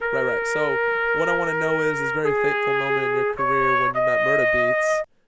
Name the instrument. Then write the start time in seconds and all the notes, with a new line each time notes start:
trumpet
0.01 A#4
2.24 G#4
3.37 C#5
3.94 D#5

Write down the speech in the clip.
Right, right. So what I want to know is this very fateful moment in your career when you met Murda Beats,